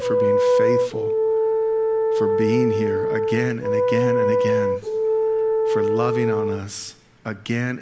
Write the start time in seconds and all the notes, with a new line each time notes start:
0.00 B4
0.91 A4
3.61 B4
4.82 A4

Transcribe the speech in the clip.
for being faithful, for being here again and again and again, for loving on us again